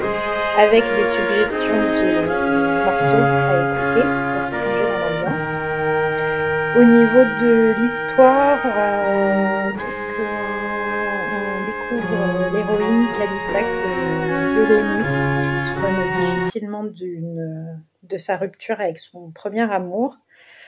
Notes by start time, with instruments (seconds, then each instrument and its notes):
0.00 double bass G#3, cello G#4, trumpet C5, clarinet D#5
0.73 double bass A#3, cello F4, trumpet A#4, clarinet C#5
1.49 double bass C4, cello D#4, trumpet G#4, clarinet D#5
2.25 cello C#4, double bass C#4, clarinet F5
3.00 double bass C#3
3.76 double bass C#4, cello F4
4.51 double bass A#3, trumpet A#4, clarinet D5
5.24 double bass D#3, cello D#4, clarinet G5
8.27 double bass D#4
9.01 double bass G3, clarinet A#5
9.77 double bass G#3, trumpet C5, clarinet G#5
11.98 double bass F3, cello G#4, trumpet C#5
12.74 double bass F#3, clarinet A#5
13.16 double bass G#3
13.51 double bass A#3, cello F#4
13.89 double bass C4
14.26 double bass C#4, clarinet G#5
14.62 cello F4
14.81 cello D#4
15.01 double bass C#3, cello F4
15.75 double bass F#3, cello F#4, clarinet A#5
16.16 double bass F3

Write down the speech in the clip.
avec des suggestions de morceaux à écouter pour se plonger dans l'ambiance. Au niveau de l'histoire, euh, donc euh, on, découvre euh, l'héroïne Calista qui est une violoniste qui se remet difficilement de sa rupture avec son premier amour,